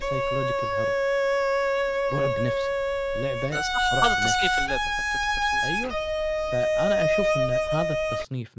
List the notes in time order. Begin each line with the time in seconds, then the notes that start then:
0.01 C#5
3.51 F#5
4.67 G#5
5.90 D#5